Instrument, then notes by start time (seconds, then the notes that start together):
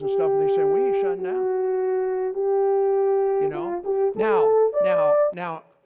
horn
0.00 G4
1.18 F#4
2.34 G4
3.53 F4
3.84 G4
4.15 A4
4.73 D5